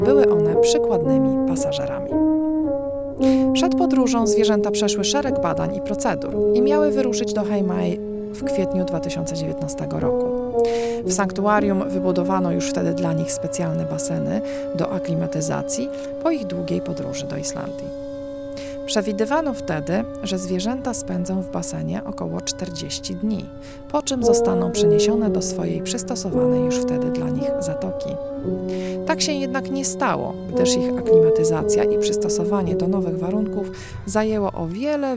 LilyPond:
\new Staff \with { instrumentName = "tuba" } { \time 4/4 \tempo 4 = 57 gis8 ais8 c'8 cis'8 dis'8 cis'8 c'4 | gis4 cis'4 gis2 | cis'4. b8 ais8 fis8 cis'4~ | cis'1~ |
cis'1~ | cis'2. ais8 gis8 | fis4 b4 cis'4 fis4~ | fis4 b8 a8 gis4 fis4 | }